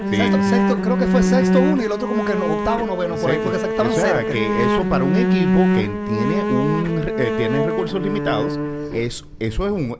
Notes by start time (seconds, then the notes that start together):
0.00 G3
0.76 F#3
1.77 G#3
2.80 A3
4.34 G#3
4.81 F#3
5.83 G#3
6.87 A3
7.89 D3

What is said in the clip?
sexto, sexto- creo que fue sexto uno y el otro como que en octavo, noveno, por ahí Sí, fue que se estaban o sea, cerca. que eso para un equipo que tiene un eh, tiene recursos limitados, es, eso es un...